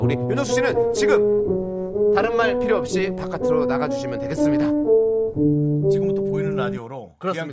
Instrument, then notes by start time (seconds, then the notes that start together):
tuba
0.00 B2
0.48 B3
0.73 A#3
0.95 G#3
1.46 F#3
1.93 G#3
2.21 A#3
2.40 B3
2.91 F#3
3.40 B3
3.87 C#4
4.37 D4
4.84 A3
5.35 D3
5.81 G3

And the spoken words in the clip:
우리 윤정수 씨는 지금 다른 말 필요 없이 바깥으로 나가주시면 되겠습니다. 지금부터 보이는 라디오로 그렇습니다.